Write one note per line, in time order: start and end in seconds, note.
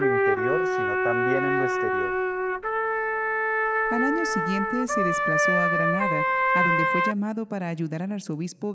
0.00 0.36 G4
0.36 2.61 F#4
2.63 4.88 A4
4.88 6.00 D5
6.00 7.11 C5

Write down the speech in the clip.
lo interior, sino también en lo exterior. Al año siguiente se desplazó a Granada, a donde fue llamado para ayudar al arzobispo